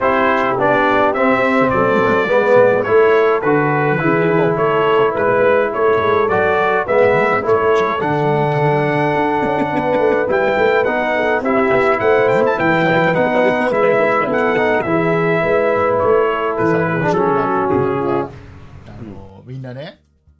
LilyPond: <<
  \new Staff \with { instrumentName = "trumpet" } { \time 4/4 \tempo 4 = 105 c''4 d''4 e''4 d''4~ | d''4 cis''4 b'2 | cis''4 b'4 cis''4 d''4 | e''4 cis''4 fis''2~ |
fis''2 g''4 fis''4 | e''4 fis''8 g''16 a''16 g''4 fis''4 | e''4 fis''4 e''2 | cis''4 b'4 a'4 gis'4 | }
  \new Staff \with { instrumentName = "horn" } { \time 4/4 g'2. a'4 | b'4 a'2 gis'4 | a'4 b'4 a'2 | b'4 a'2.~ |
a'4 b'2~ b'8 a'8 | g'4 c''4 b'2~ | b'4 a'4 gis'4 b'4~ | b'8 a'4 gis'4 fis'4 f'8 | }
  \new Staff \with { instrumentName = "trombone" } { \time 4/4 e'4 d'4 c'2 | b4 e'4 fis'4 e'4~ | e'2. fis'4 | b4 e'4 d'2~ |
d'2 e'4 dis'4 | e'2. dis'4 | e'4. dis'8 e'2~ | e'4.~ e'16 d'16 cis'2 | }
  \new Staff \with { instrumentName = "tuba" } { \time 4/4 c'4 b4 c'4 fis4 | gis4 a4 d4 e4 | a4 gis4 a8 gis8 fis4 | gis4 a4 d2 |
d'8 cis'8 b8 a8 g8 a8 b4 | c'8 b8 a4 e4 b4 | gis4 b4 e4 gis4 | a4 e4 fis4 cis4 | }
>>